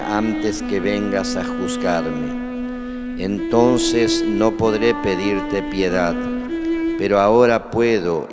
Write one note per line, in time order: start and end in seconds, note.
0.00 0.58 D#4
0.58 3.37 B3
3.37 4.61 E4
4.65 5.87 D4
5.87 6.49 B3
6.49 7.11 E4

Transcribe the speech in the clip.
antes que vengas a juzgarme. Entonces no podré pedirte piedad, pero ahora puedo